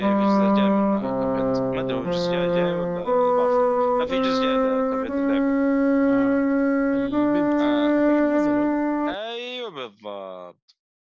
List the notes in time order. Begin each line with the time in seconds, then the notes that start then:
0.00 G3
1.00 C3
2.03 F3
3.04 B3
4.08 C4
5.07 C#4
7.10 D4